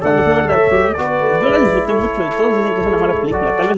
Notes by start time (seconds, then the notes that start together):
0.00 D3 A4 D5 F#5
0.47 A3 C#5 E5
0.70 G4
0.93 B3 F#4 D5
1.00 B4
1.20 A3
1.42 G#3 E4
1.87 A3 A4 C#5
2.82 G#3
3.30 F#3 F#4 D5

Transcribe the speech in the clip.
cuando fui a ver Dark Phoenix, yo la disfruté mucho y todos dicen que es una mala película. Tal vez